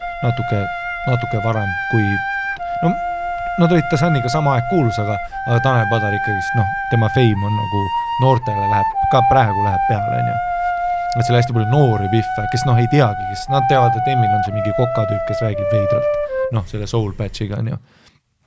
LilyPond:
\new Staff \with { instrumentName = "flute" } { \time 4/4 \tempo 4 = 116 f''2. g''4~ | g''4 f''2.~ | f''2~ f''16 g''4.~ g''16~ | g''2~ g''16 ais''4.~ ais''16~ |
ais''16 a''4 g''4 a''8 g''8 f''8.~ | f''2~ f''16 fis''4.~ fis''16~ | fis''2 g''4 fis''4 | e''2 d''4. c''8 | }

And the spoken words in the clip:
natuke, natuke varem kui no nad olid Tasaniga sama aeg kuulus, aga, aga Tanel Padar ikkagist noh, tema fame on nagu noortele läheb, ka praegu läheb peale, on ju. et seal hästi palju noori pihve, kes noh, ei teagi, kes nad teavad, et Emil on see mingi kokatüüp, kes räägib veidralt, noh, selle soul patch'iga on ju